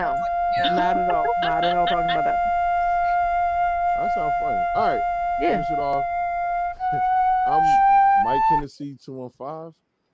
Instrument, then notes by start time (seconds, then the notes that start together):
flute
0.00 F5
6.76 F#5
7.50 G5
8.23 A5